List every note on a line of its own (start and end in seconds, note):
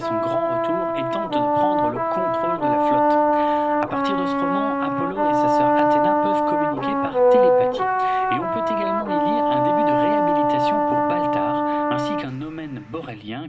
0.00 1.29 E4
1.29 1.94 D4
1.95 2.59 E4
2.59 3.88 D4
3.90 5.14 C#4
5.14 6.76 D4
6.80 7.11 C#4
7.11 7.76 B3
7.77 8.40 F#4
8.40 9.04 E4
9.05 12.27 D4